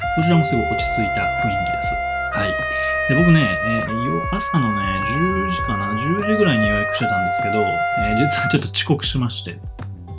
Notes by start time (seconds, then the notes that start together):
0.00 F5
2.31 D#5
3.87 C#5
6.20 D#5
7.01 F5